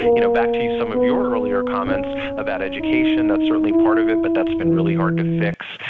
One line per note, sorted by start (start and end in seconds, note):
0.00 0.92 A#3
0.92 1.85 B3
1.86 2.79 C#4
2.79 3.69 D#4
3.69 4.60 E4
4.60 5.52 E3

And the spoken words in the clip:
You know, back to some of your earlier comments about education, that's certainly part of it, but that's been really hard to fix.